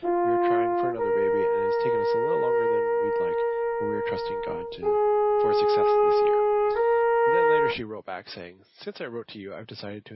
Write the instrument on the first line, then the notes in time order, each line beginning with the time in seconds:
horn
0.03 F4
0.97 A#4
4.82 G#4
6.75 A#4